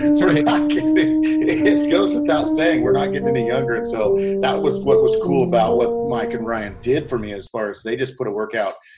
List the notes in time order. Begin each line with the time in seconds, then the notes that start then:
0.00 D4
0.77 D#4
1.59 D4
2.41 D#4
2.83 G3
3.21 A#3
4.03 G3
4.86 A3
5.23 F3
5.66 A#3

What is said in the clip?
That's right. Getting, it goes without saying we're not getting any younger, and so that was what was cool about what Mike and Ryan did for me. As far as they just put a workout